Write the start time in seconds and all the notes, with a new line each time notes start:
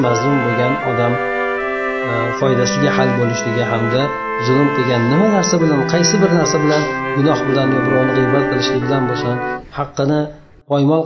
0.00 A3 A4 C5 F5
0.81 B3 G4 D5
1.57 C4 E5
2.02 C5
2.38 G3 B4 D5
3.19 G#3 E4 E5
3.98 A3 A4 C5
5.58 E3 G4 B4
6.41 D3 C5
6.80 C3
7.19 B2 D4 D5
7.60 A2 F#4
8.00 B2 G4
8.42 C3
8.77 D3 F#4 A4
9.20 B3 B4